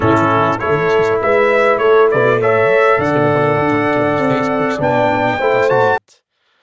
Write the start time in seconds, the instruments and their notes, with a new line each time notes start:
0.00 tuba A2, trombone C#4, horn E4, trumpet A4
0.59 tuba A3, trombone E4, horn A4, trumpet C#5
1.21 tuba G#3, horn B4, trumpet E5
1.78 tuba A3, horn A4, trumpet C#5
2.10 horn B4, trumpet D5
2.40 trombone A4, horn C#5, trumpet E5
2.98 tuba D3, horn D5, trumpet F#5
3.58 tuba D4
4.17 tuba C4
4.79 tuba B3, trombone D4, trumpet G5
5.38 tuba A3, trombone E4, horn C5
5.69 trombone F#4, trumpet A5